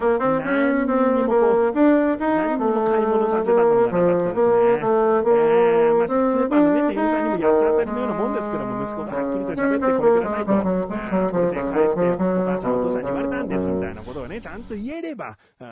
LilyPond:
\new Staff \with { instrumentName = "bassoon" } { \time 4/4 \tempo 4 = 138 ais8 c'8 cis'4 c'4 ais4 | d'4 dis'4 a2 | ais4 f4 ais4 a4 | ais2 c'4 d'4 |
dis'4 dis4 gis2~ | gis4 cis4 cis'8 c'8 ais8 gis8 | g8 fis8 gis8 fis8 f8 cis8 dis8 f8 | fis4 b,4 cis4 fis,4 | }